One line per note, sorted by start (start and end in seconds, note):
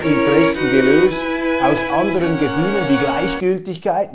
0.00 0.54 C#4
0.00 0.56 E4
0.00 0.54 A#4
0.00 0.54 C#5
0.54 1.09 D#4
0.54 1.10 F#4
0.54 2.17 B4
0.54 1.09 F#5
1.09 2.19 E4
1.09 2.19 G#5
2.19 3.40 A#3
2.19 3.40 C#4
2.19 3.40 C#5
2.19 3.40 F#5